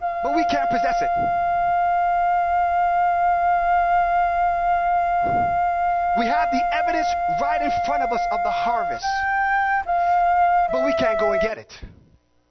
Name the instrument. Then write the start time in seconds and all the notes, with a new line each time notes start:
flute
0.00 F5
9.01 G5
9.85 F5
10.67 E5